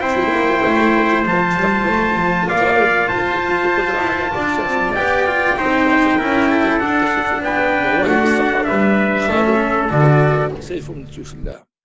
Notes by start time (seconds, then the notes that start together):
0.00 C4 E4 C5 G5
0.30 A#3
0.65 A3
1.25 F3 F4 A5
1.56 G3
1.87 A3
2.16 F3
2.48 A#3 D5 F5
3.07 F4 C5 A5
3.98 E4
4.34 D4 D5
4.64 C4
4.94 B3 G4 G5
5.26 F4
5.56 C4 D#4 C5
6.18 C#4 E4 A#4
6.50 A4
6.79 D4 F#5
7.41 B3 B4 G5
8.04 A3 F#4 F#5
8.64 G3 B4 E5
9.28 A3 C#4 A4
9.89 D3 F#4 D5